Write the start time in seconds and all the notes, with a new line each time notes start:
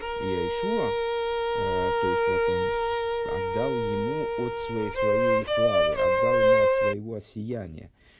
0.00 A#4
4.94 C5
5.47 D5
5.95 C5